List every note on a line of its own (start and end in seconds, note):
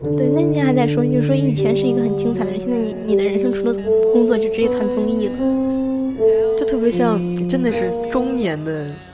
0.02 1.56 D3
1.56 2.32 G3
2.32 3.07 F#3
3.07 3.84 G3
3.84 4.60 A3
4.61 5.38 B3
5.38 6.15 C4
6.18 6.91 A3
6.91 7.68 F3
7.71 8.44 A#3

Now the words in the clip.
对，那天还在说，就是说以前是一个很精彩的人，现在你你的人生除了工作就直接看综艺了，就特别像真的是中年的，